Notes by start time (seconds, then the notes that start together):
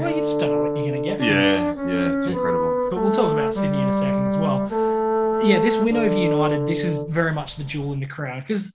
0.00 D3
1.18 D4
1.75 C#4
2.32 B3
2.94 A3
3.54 G3
4.69 A3
5.88 D3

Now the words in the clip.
Well, you just don't know what you're going to get. From them. yeah, yeah, it's Yeah. incredible. But we'll talk about Sydney in a second as well. Yeah, this win over United, this is very much the jewel in the crown because,